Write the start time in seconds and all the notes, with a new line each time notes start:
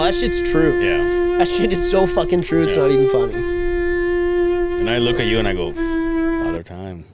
0.00 F4
2.48 G4
3.31 F4
5.75 E4